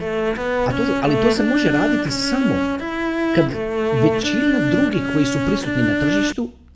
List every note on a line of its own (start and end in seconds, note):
0.00 0.35 A3
0.36 0.71 B3
0.71 1.04 C#4
1.04 1.36 A3
1.36 2.07 D4
2.08 2.79 C#4
2.79 3.49 E4
3.53 4.22 A3
4.22 4.92 D4
4.92 5.62 C#4
5.64 6.32 D4